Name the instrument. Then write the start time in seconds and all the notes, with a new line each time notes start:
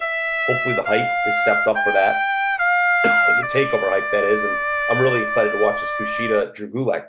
trumpet
0.00 E5
0.85 F5
1.74 G5
2.59 F5
3.42 D5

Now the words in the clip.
hopefully, the hype is stepped up for that. the takeover hype that is, and I'm really excited to watch this Kushida Drew Gulak